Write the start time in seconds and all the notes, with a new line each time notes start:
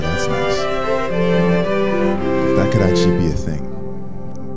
0.00 B3 G4 D5 G5
0.29 F5
0.56 C4 E5
0.82 A4 C5
0.96 A#4
1.10 F3 A4 D5
1.62 G3 G4 B4
1.91 F4
2.19 C3 E4 G4 C5
2.74 F3 F4 A4